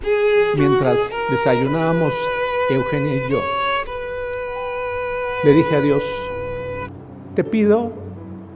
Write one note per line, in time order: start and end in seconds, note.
0.03 0.57 G#4
0.57 0.84 F#4
0.84 1.10 G#4
1.10 1.65 A#4
1.65 3.30 B4
3.30 3.85 C#5
3.85 6.88 B4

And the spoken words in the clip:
mientras desayunábamos Eugenia y yo, le dije a Dios, te pido